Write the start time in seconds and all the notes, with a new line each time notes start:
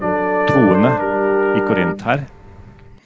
0.00 F#3 D4 A4 D5
0.74 C5
0.99 G3 G4 A#4